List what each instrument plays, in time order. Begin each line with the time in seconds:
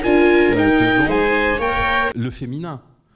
0.00 tuba D4, viola F4 A#4, oboe G#5
0.55 viola D#4, tuba D#4, oboe G5
1.06 tuba G#3, viola C5, oboe G#5
1.58 tuba A#3, viola A#4 C#5, oboe G5